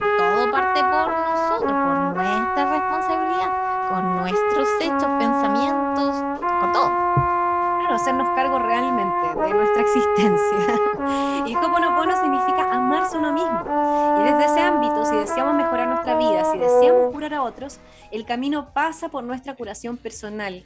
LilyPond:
\new Staff \with { instrumentName = "trombone" } { \time 4/4 \tempo 4 = 112 gis'4 fis'4 e'4 cis'4 | fis'1 | gis'4 cis'2. | f'1~ |
f'4. dis'16 gis'2~ gis'16~ | gis'8 cis'4 f'4 fis'4.~ | fis'8 e'4 d'2~ d'8~ | d'8 e'4. dis'4 b4 | }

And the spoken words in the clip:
todo parte por nosotros, por nuestra responsabilidad, con nuestros hechos, pensamientos, con todo. Claro, hacernos cargo realmente de nuestra existencia. y Hoponopono significa amarse uno mismo. Y desde ese ámbito, si deseamos mejorar nuestra vida, si deseamos curar a otros, el camino pasa por nuestra curación personal.